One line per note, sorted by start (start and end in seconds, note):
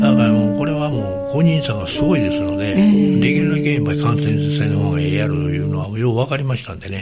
0.00 0.94 D4
0.94 1.90 C#4
1.94 2.91 D4
2.93 5.83 D3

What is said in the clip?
だからもうこれはもう個人差がすごいですので、ええ。できるだけやっぱり感染性の方がええやろというのはよう分かりましたんでね。